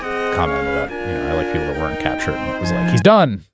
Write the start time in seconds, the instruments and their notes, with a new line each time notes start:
0.00 cello C4, horn G#4, viola D#5, trumpet F#5
0.42 cello C#4, viola C#5, trumpet F5
0.65 viola B4
0.88 cello D4, horn F4, viola A#4, trumpet G#5
1.73 cello D#4, horn D#4, trumpet G5
2.19 cello C4, viola C5
2.60 cello F3, trumpet G#5